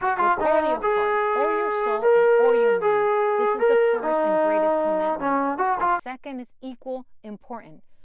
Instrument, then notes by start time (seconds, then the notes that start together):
trombone
0.01 F#4
0.17 F4
0.40 D#4
0.82 G#4
2.01 A#4
2.81 G#4
3.59 A#4
4.02 D#4
5.19 C#4
5.57 F#4
5.80 F4